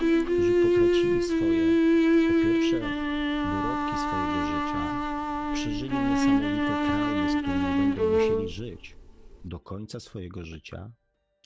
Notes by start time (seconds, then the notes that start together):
0.00 E4
0.27 F4
1.29 E4
2.81 D4
5.90 C#4
6.41 D4
7.43 C#4
7.97 A3